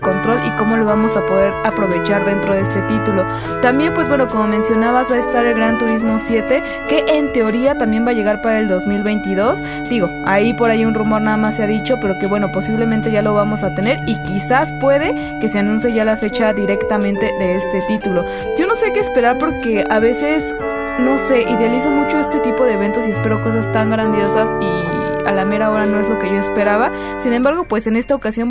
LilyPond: <<
  \new Staff \with { instrumentName = "trumpet" } { \time 4/4 \tempo 4 = 70 d''4 cis''4 b'4 a'4 | b'4 cis''4 d''4 e''4~ | e''4 fis''2.~ | fis''1~ |
fis''1 | a''4 g''2 fis''4 | e''4 f''4 e''2 | d''2 b'2 | }
  \new Staff \with { instrumentName = "horn" } { \time 4/4 a'2 gis'4 e'4 | gis'4 a'4 gis'8 fis'8 e'4 | a'1~ | a'1~ |
a'2. b'4 | c''4 b'2 a'4~ | a'2.~ a'8 g'8 | fis'4 a'4 g'2 | }
  \new Staff \with { instrumentName = "trombone" } { \time 4/4 fis'4 e'4. d'8 cis'4 | e'2 d'4 cis'4~ | cis'4 d'2.~ | d'1~ |
d'1~ | d'1 | cis'4 d'2 cis'4 | a4 d'2. | }
  \new Staff \with { instrumentName = "tuba" } { \time 4/4 d4 a4 e4 a,4 | e4 a4 b4 cis'4 | a4 d'2 d4~ | d1~ |
d4. d'4 cis'8 b8 a8 | g8 fis8 g8 a8 b8 c'8 d'4 | a8 g8 f8 g8 a4 a,4 | d4 fis4 g2 | }
>>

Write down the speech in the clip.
control y cómo lo vamos a poder aprovechar dentro de este título. También pues bueno, como mencionabas va a estar el Gran Turismo 7 que en teoría también va a llegar para el 2022. Digo, ahí por ahí un rumor nada más se ha dicho, pero que bueno, posiblemente ya lo vamos a tener y quizás puede que se anuncie ya la fecha directamente de este título. Yo no sé qué esperar porque a veces no sé, idealizo mucho este tipo de eventos y espero cosas tan grandiosas y a la mera hora no es lo que yo esperaba. Sin embargo, pues en esta ocasión